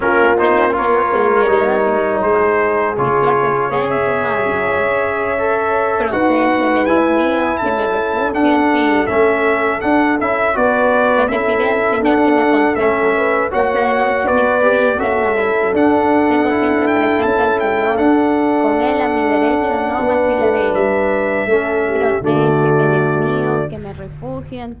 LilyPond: <<
  \new Staff \with { instrumentName = "trumpet" } { \time 4/4 \tempo 4 = 81 ais'8 c''8 cis''2 c''4 | cis''4~ cis''16 e''2~ e''8.~ | e''16 fis''4 gis''4 a''4 fis''8.~ | fis''16 e''4 fis''8 e''8 d''4 e''8.~ |
e''16 fis''4 e''4 fis''4 d''8.~ | d''16 e''4 fis''4. g''8 a''8 g''16~ | g''16 fis''2.~ fis''8. | e''2 d''2 | }
  \new Staff \with { instrumentName = "horn" } { \time 4/4 f'4 ais'2 gis'4~ | gis'4 cis''2.~ | cis''16 b'2 a'4.~ a'16~ | a'2~ a'16 b'4 a'8.~ |
a'4.~ a'16 b'8 cis''4 b'8.~ | b'16 a'2.~ a'8.~ | a'2. b'4~ | b'4 a'8 g'8 fis'2 | }
  \new Staff \with { instrumentName = "trombone" } { \time 4/4 cis'8 dis'8 f'4 dis'2 | f'4 gis'2~ gis'16 a'8.~ | a'16 fis'4 e'2 d'8.~ | d'16 cis'4 d'8 e'8 fis'4 e'8.~ |
e'16 d'4 cis'4 fis'4. g'16~ | g'16 fis'8 e'8 d'4 e'4.~ e'16~ | e'16 d'2.~ d'8.~ | d'4 cis'4 a2 | }
  \new Staff \with { instrumentName = "tuba" } { \time 4/4 ais4. gis8 g4 gis4 | cis2 cis'2~ | cis'16 dis'4 e'4 cis'4 d'8.~ | d'16 a4 d'8 cis'8 b4 cis'8.~ |
cis'16 d'4 a4 ais4 b8.~ | b16 cis'4 d'2 cis'8.~ | cis'16 d'2~ d'16 cis'8 b8 a8 | g4 a4 d2 | }
>>